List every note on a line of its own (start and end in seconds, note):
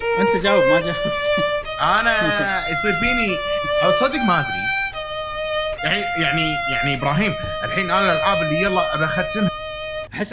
0.00 0.40 A#4
0.44 0.81 C5
0.81 1.63 D5
1.64 2.47 D#5
2.47 3.28 F5
3.28 4.10 D5
4.10 4.92 G5
4.93 5.75 D#5
5.77 6.99 F5
6.99 10.07 D#5